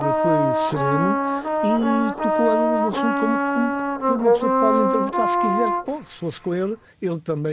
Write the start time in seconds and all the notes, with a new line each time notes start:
0.00 D#4
0.74 C#4
1.43 D#4
1.80 C#4
2.18 D#4
2.94 C#4
3.99 C4
4.20 A#3
4.38 C4
5.12 F4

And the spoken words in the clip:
foi sereno e tocou o assunto como, como que uma pessoa pode interpretar se quiser que, bom, se fosse com ele, ele também